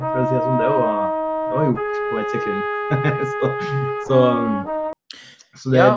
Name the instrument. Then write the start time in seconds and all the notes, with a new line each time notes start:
trombone
0.00 D#4
1.76 G#4
4.08 C#4
4.65 D#4